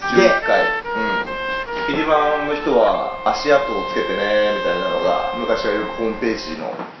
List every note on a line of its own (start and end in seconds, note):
0.00 0.41 G4
0.41 0.83 A4
0.84 1.25 A#4
1.25 1.66 C5
1.66 1.95 A#4
1.95 2.05 A4
2.08 2.50 G4
2.50 2.69 A4
2.69 2.90 A#4
2.92 6.57 C5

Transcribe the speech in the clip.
すげえ11回。うん。切り板の人は足跡をつけてねみたいなのが昔はよくホームページの